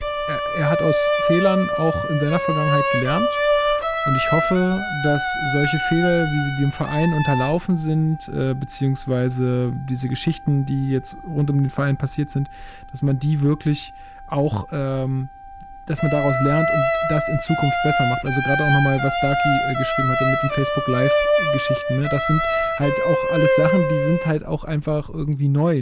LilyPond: \new Staff \with { instrumentName = "violin" } { \time 4/4 \tempo 4 = 79 d''2. cis''4 | d''4 e''4 fis''2~ | fis''4 a''4 g''2~ | g''1~ |
g''1~ | g''4 e''2 f''4 | g''4 f''4 e''4 d''4~ | d''4 e''4 c''2 | }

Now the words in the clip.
er, er hat aus Fehlern auch in seiner Vergangenheit gelernt. Und ich hoffe, dass solche Fehler, wie sie dem Verein unterlaufen sind, äh, beziehungsweise diese Geschichten, die jetzt rund um den Verein passiert sind, dass man die wirklich auch ähm, dass man daraus lernt und das in Zukunft besser macht. Also gerade auch nochmal, was Darky äh, geschrieben hatte mit den Facebook Live-Geschichten. Ne? Das sind halt auch alles Sachen, die sind halt auch einfach irgendwie neu.